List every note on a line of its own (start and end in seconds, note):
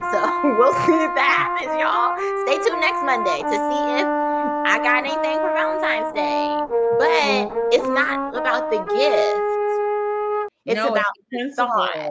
0.00 1.64 F4
1.65 1.91 D#4
1.91 2.17 F4
2.17 2.70 G4
2.70 3.38 F4
3.42 5.05 D4
5.06 6.14 D#4
6.14 6.68 D4
6.68 7.21 A#3
7.21 7.49 G#3
7.51 7.79 A#3
7.80 8.06 C4
8.06 8.33 C#4
8.35 8.86 D#4
8.86 10.49 G#4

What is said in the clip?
So we'll see if that happens, y'all. Stay tuned next Monday to see if I got anything for Valentine's Day. But it's not about the gift. It's No, about the the thought.